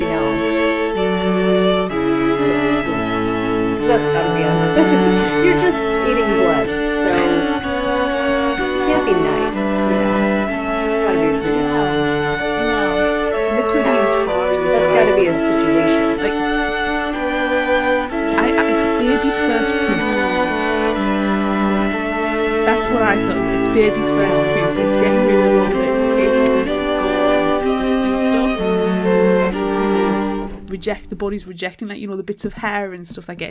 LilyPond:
<<
  \new Staff \with { instrumentName = "violin" } { \time 4/4 \tempo 4 = 63 cis''4 d''4 e''2 | fis''2 e''4 fis''4~ | fis''2 e''2 | fis''2 e''4 d''4 |
e''4 fis''4 g''4 e''4 | fis''2 e''2~ | e''4 d''4 b'4 c''4 | d''4 dis''4. c''8 ais'4 | }
  \new Staff \with { instrumentName = "violin" } { \time 4/4 a'2 gis'4 a'4~ | a'1 | cis''4 fis'4 b'4 a'4~ | a'4 d''4 cis''4 b'4 |
a'2 b'4 a'4~ | a'4 b'2 a'4~ | a'8 g'8 fis'4 g'4. fis'8 | g'2 a'4 g'4 | }
  \new Staff \with { instrumentName = "viola" } { \time 4/4 e'4 fis'4 e'8 d'8 cis'4 | d'2 cis'4 d'4 | cis'4 d'2 cis'4 | d'4 a'4. g'8 fis'4 |
e'4 d'2 e'4 | d'1 | cis'4 d'2 c'4 | d'4 c'4 a4 d'4 | }
  \new Staff \with { instrumentName = "cello" } { \time 4/4 a4 fis4 cis4 a,4 | d8 e8 fis8 d8 a4 d'8 cis'8 | b8 ais8 b8 a8 g4 a4 | d4 d'4 a4 b4 |
cis'4 d'4 b4 cis'4 | d'8 cis'8 b8 a8 g4 a4 | a,4 d4 g4 a4 | b4 c'4 fis4 g4 | }
>>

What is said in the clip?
you know, the poops. Because that's got to be unpleasant. You're just eating blood. So it can't be nice, you know. Got to be real. No, no. Liquidy Yeah. and tarry is That's what got I to be a situation. Like Yeah. I, I, baby's first poop. Mm. It's like, That's what I Hmm. thought. It's baby's first Yeah. poop. It's getting rid of all the ick and the gore and the disgusting stuff, and you know, reject the body's rejecting like you know the bits of hair and stuff that get